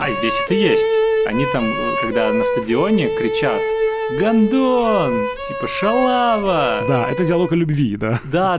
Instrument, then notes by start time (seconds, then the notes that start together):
violin
0.00 C#5
0.48 A4
1.30 B4
1.58 C#5
2.11 B4
2.68 A4
4.83 B4
5.36 C#5
6.46 B4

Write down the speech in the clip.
А здесь это есть. Они там, когда на стадионе кричат «Гандон!» Типа «Шалава!» Да, это диалог о любви, да. Да,